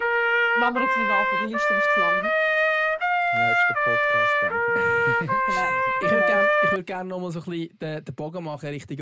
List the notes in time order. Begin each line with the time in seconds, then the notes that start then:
0.00 A#4
0.75 C5
1.53 D5
2.22 D#5
3.00 F5
3.74 D5
4.50 A#4
5.27 C5
6.02 D5